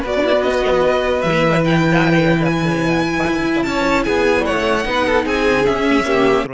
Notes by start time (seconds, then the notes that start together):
0.00 B3 F#4 B4 D5
0.42 D#5
1.21 E3 E4 E5
1.64 G5
2.44 G#5
3.26 E4
3.63 C#4 C#5 A5
4.04 B3 G#4 G#5
4.45 A3 C#5 F#5
4.83 B3 D#4
4.90 B4
5.06 A4
5.24 C4 G#4 G#5
5.66 C#4 E5
6.05 A#3 G4